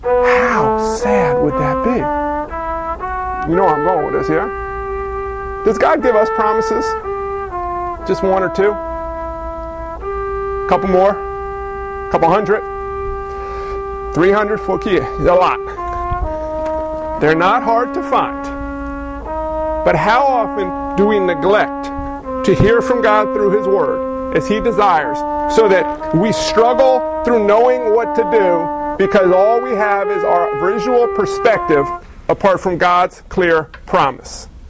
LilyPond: \new Staff \with { instrumentName = "trombone" } { \time 4/4 \tempo 4 = 60 b8 a8 b8 c'8 d'8 e'8 fis'8 a'8 | g'2 a'4 g'8 f'8 | e'2 g'2~ | g'2.~ g'8. f'16~ |
f'16 dis'4 cis'2 dis'8.~ | dis'16 cis'2 c'4.~ c'16~ | c'4 d'4 dis'2 | d'4 g'4 gis'4 g'8 f'8 | }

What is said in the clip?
how sad would that be? You know where I'm going with this, yeah? Does God give us promises? Just one or two? A couple more? A couple hundred? 300 fukia is a lot. They're not hard to find. But how often do we neglect to hear from God through His Word as He desires so that we struggle through knowing what to do because all we have is our visual perspective apart from God's clear promise?